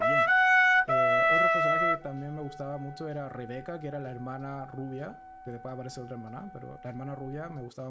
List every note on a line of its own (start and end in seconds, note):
0.00 0.27 E5
0.27 0.84 F#5
0.88 2.00 E5
2.00 7.70 F#5